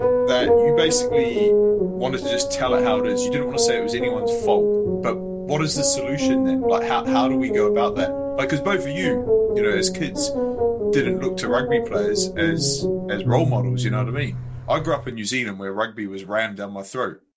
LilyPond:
\new Staff \with { instrumentName = "tuba" } { \time 4/4 \tempo 4 = 136 b4 ais4 b8 ais8 gis4 | fis4 cis'4 b2 | ais4 b8 ais8 gis4 fis4~ | fis4 cis'4 c'4 ais4 |
c'4 gis4 cis'2~ | cis'8 b8 a8 gis8 fis4 cis'8 b8 | ais8 gis8 fis4 b8 ais8 gis8 fis8 | e8 cis8 fis4 b,2 | }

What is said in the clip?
that you basically wanted to just tell it how it is. You didn't want to say it was anyone's fault, but what is the solution then? Like, how, how do we go about that? Like, because both of you, you know, as kids, didn't look to rugby players as as role models. You know what I mean? I grew up in New Zealand where rugby was rammed down my throat.